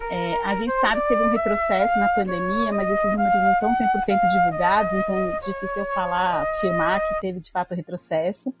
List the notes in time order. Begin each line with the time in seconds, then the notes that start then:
0.00 A#4
0.66 C5
0.93 D5
1.35 E5
1.78 F5
2.26 C#5
2.71 D#5
3.16 F5
3.60 F#5
4.08 F5
4.50 D#5
5.41 C#5
6.30 D#5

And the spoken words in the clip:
É, a gente sabe que teve um retrocesso na pandemia, mas esses números não estão 100% divulgados, então difícil eu falar, afirmar que teve de fato retrocesso.